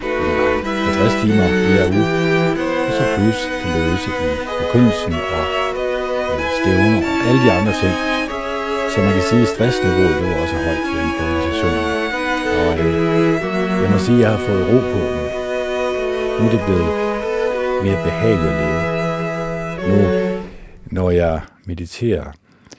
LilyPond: <<
  \new Staff \with { instrumentName = "violin" } { \time 4/4 \tempo 4 = 94 b'4 e''4 fis''4 g''4 | fis''2. dis''4 | e''4 dis''4 gis''4 a''4 | gis''4 e''2 fis''4 |
gis''2 fis''2 | e''2 dis''2~ | dis''1 | e''2. cis''4 | }
  \new Staff \with { instrumentName = "violin" } { \time 4/4 fis'4 b'4 a'4 g'4 | c''4 b'2. | cis''4 b'2 cis''4 | dis''4 cis''2 b'4~ |
b'4 cis''2 b'8 a'8 | gis'4 fis'2. | b'1~ | b'2. a'4 | }
  \new Staff \with { instrumentName = "viola" } { \time 4/4 dis'4 e'4 dis'4 e'4~ | e'4 dis'2 gis'4 | fis'2 e'2 | dis'4 gis'4 a'4 fis'4 |
e'2. dis'4 | e'4 ais4 b2 | fis'2 gis'4 a'8 fis'8 | gis'2. fis'4 | }
  \new Staff \with { instrumentName = "cello" } { \time 4/4 a4 g4 fis4 e4 | b8 a8 b2. | ais4 b4 e'4 cis'4 | c'4 cis'2 dis'4 |
e'8 dis'8 cis'8 b8 a4 b4 | e4 fis4 b,2 | b4 a4 gis4 b4 | e2. fis4 | }
>>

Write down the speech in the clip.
nogle gange 50 timer i hver uge, og så plus det løse i forkyndelsen og øh, stævner og alle de andre ting. Så man kan sige, at stressniveauet det var også højt inden for organisationen. Og øh, jeg må sige, at jeg har fået ro på nu. Nu er det blevet mere behageligt at leve. Nu, når jeg mediterer